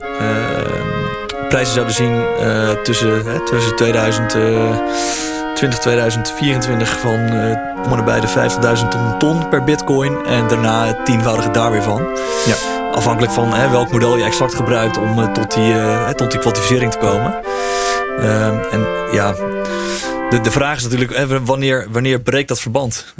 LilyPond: <<
  \new Staff \with { instrumentName = "flute" } { \time 4/4 \tempo 4 = 93 f''4 dis''4 f''2 | dis''4 cis''4 dis''4 f''4 | fis''2. f''4 | fis''2.~ fis''8 d''8~ |
d''8 g''4 f''4 e''4 f''8~ | f''8 g''4 a''4 g''4. | f''4 e''4 f''4 g''16 f''8. | e''4 d''2 c''4 | }
  \new Staff \with { instrumentName = "oboe" } { \time 4/4 cis''4 c''4 cis''2 | c''4 ais'4 gis'4 ais'4~ | ais'2 gis'2 | ais'2.~ ais'8 b'8~ |
b'4. a'8 b'8 c''4.~ | c''8 ais'4 a'8 b'8 c''4 b'8 | c''8 d''8 e''8 d''8 c''4 d''4~ | d''8 c''4. b'4 g'4 | }
  \new Staff \with { instrumentName = "clarinet" } { \time 4/4 gis'2. ais'4 | gis'4 f'4 dis'4 f'4 | dis'2. cis'4~ | cis'2.~ cis'8 d'8~ |
d'4 e'8 f'4 g'4 c'8 | d'8 e'4 f'4. e'8 d'8 | a'4 g'4 a'4 g'4~ | g'8 a'16 ais'16 a'4 g'8 f'8 e'4 | }
  \new Staff \with { instrumentName = "bassoon" } { \time 4/4 cis'4 gis4 cis'8 c'8 ais4 | gis4 ais4 c'4 d'4 | dis'2 c'4 cis'4 | fis2.~ fis8 b8 |
a8 b8 c'8 d'4 c'8 ais8 a8~ | a8 g4 f4 e8 f8 g8 | a8 b8 c'8 b8 a4 b4 | c'4 f4 g4 c4 | }
>>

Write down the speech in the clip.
uh, prijzen zouden zien uh, tussen, hè, tussen 2020 2024 van uh, om en bij de 50.000 ton, ton per bitcoin. En daarna het tienvoudige daar weer van. Ja. Afhankelijk van hè, welk model je exact gebruikt om uh, tot, die, uh, tot die kwantificering te komen. Ehm, en ja, de, de vraag is natuurlijk hè, wanneer, wanneer breekt dat verband?